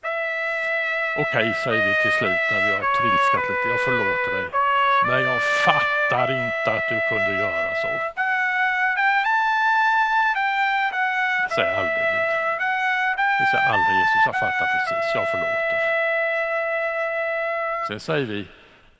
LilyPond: \new Staff \with { instrumentName = "trumpet" } { \time 4/4 \tempo 4 = 107 e''2. dis''4 | e''4 cis''4 b'2 | cis''4 d''2 e''4~ | e''2~ e''8 fis''4. |
g''8 a''2 g''4 fis''8~ | fis''8 e''2 fis''4 g''8~ | g''8 a''4 fis''4 e''4.~ | e''1 | }